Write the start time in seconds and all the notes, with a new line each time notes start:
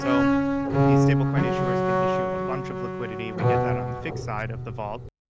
0.00 C#4
0.73 C#3
1.38 F#3
3.41 B2